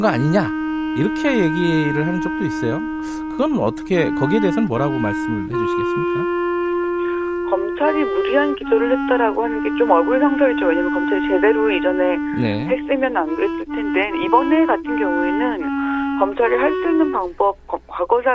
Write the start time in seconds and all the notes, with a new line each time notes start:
0.00 D#4
3.91 D4
4.71 D#4
5.49 F4
7.80 G4
8.59 C#4
9.38 D4
13.24 E4
13.66 D4
14.07 E4
14.82 D4
15.57 C#4
16.41 F#4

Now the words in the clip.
거 아니냐 이렇게 얘기를 하는 쪽도 있어요. 그건 어떻게 거기에 대해서는 뭐라고 말씀을 해주시겠습니까? 검찰이 무리한 기소를 했다라고 하는 게좀 얼굴 상설이죠. 왜냐하면 검찰이 제대로 이전에 네, 했으면 안 그랬을 텐데 이번에 같은 경우에는 검찰이 할수 있는 방법 거- 과거사